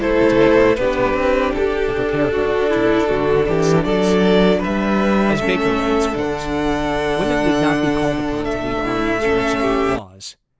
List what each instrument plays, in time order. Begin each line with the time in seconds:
0.00 cello A3, viola E4, violin A4 C5
0.75 cello B3, viola D4, violin G4 B4
1.13 cello C4
1.54 cello D4, violin A4
2.31 violin F#4
2.69 violin E4
3.07 cello D3, violin F#4
3.47 cello E3, violin G4
3.83 cello F#3, violin A4 D5
4.58 violin B4 E5
4.66 cello G3
5.37 cello A3, viola C#4, violin A4
6.13 cello D3, viola D4, violin F#5
8.44 cello A3, violin E5
8.84 violin E4
9.20 viola C#4, violin A4
9.61 violin G4